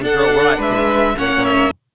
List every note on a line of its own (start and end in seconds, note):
0.00 0.57 D4
0.00 1.16 D4
0.00 0.57 A4
0.00 0.61 F#5
0.57 1.14 G#3
0.57 1.14 B4
0.57 1.18 E5
1.16 1.71 A#3
1.16 1.71 C#4
1.16 1.71 C#5
1.16 1.45 F#5
1.45 1.71 E5